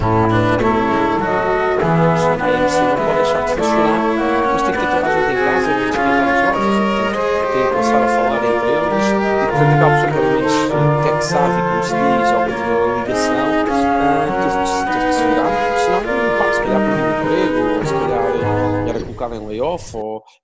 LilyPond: <<
  \new Staff \with { instrumentName = "flute" } { \time 4/4 \tempo 4 = 101 a'8 b'8 cis''4 dis''4 e''4 | fis''4 e''4 d''8 cis''8 fis''4~ | fis''4 gis''4 f''4 dis''4~ | dis''4 f''4 d''4. dis''8 |
f''4 ais'8 c''8 d''4 c''4 | f''4 cis''4 dis''4 f''4 | fis''2 f''4 d''4 | dis''4 b'4 ais'8 gis'4. | }
  \new Staff \with { instrumentName = "saxophone" } { \time 4/4 e'4 a'2 gis'4 | b'2 a'4 cis''4 | b'8 a'8 gis'4. cis''4. | c''2 ais'2~ |
ais'8 a'8 g'8 a'8 ais'4 a'4 | c''4 ais'4 gis'2 | ais'4 b'2 ais'4~ | ais'4. gis'8 g'4 dis'4 | }
  \new Staff \with { instrumentName = "cello" } { \time 4/4 cis'8 d'8 e'4 fis'4 b4 | d'4 b4 e'4. cis'8 | d'8 fis'4 dis'8 f'4 ais'4 | gis'8 g'8 f'2 g'4 |
f'4 dis'4 f'2~ | f'2 dis'4 cis'4~ | cis'4 dis'4 gis'4 f'4 | dis'2 cis'8 b4. | }
  \new Staff \with { instrumentName = "double bass" } { \time 4/4 a,4 a8 gis8 fis4 e4 | b4 gis4 a4 ais4 | b4 c'4 cis'4 g4 | gis4 a4 ais4 g4 |
d4 dis4 d8 dis8 f4 | a4 ais4 c'4 cis'4 | fis4 b8 ais8 gis4 ais8 gis8 | g8 dis8 gis4 dis4 gis,4 | }
>>